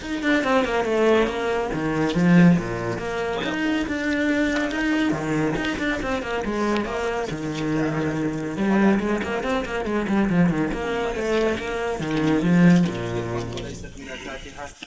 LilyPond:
\new Staff \with { instrumentName = "cello" } { \time 4/4 \tempo 4 = 140 dis'8 d'8 c'8 ais8 a4 ais4 | dis4 f4 ais,4 ais4 | dis'4 d'2 dis'4 | dis4 dis'8 d'8 c'8 ais8 gis4 |
ais4 dis2. | g4 gis8 ais8 c'8 ais8 gis8 g8 | f8 dis8 ais4 a4 ais4 | dis4 f4 ais,2 | }